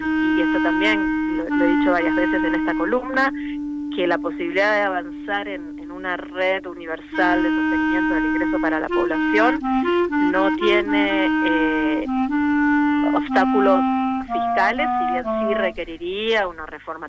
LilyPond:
\new Staff \with { instrumentName = "clarinet" } { \time 4/4 \tempo 4 = 122 dis'2. d'4 | dis'2 d'2~ | d'1~ | d'2~ d'8 dis'4.~ |
dis'2 f'8 dis'4 c'8 | f'8 d'8 dis'8 f'8 d'8 dis'4.~ | dis'8 c'8 d'2 c'4~ | c'4 ais4 b4 a4 | }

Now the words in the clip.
y esto también lo, he dicho varias veces en esta columna, que la posibilidad de avanzar en, una red universal de sostenimiento del ingreso para la población no tiene eh, obstáculos fiscales, si bien sí requeriría una reforma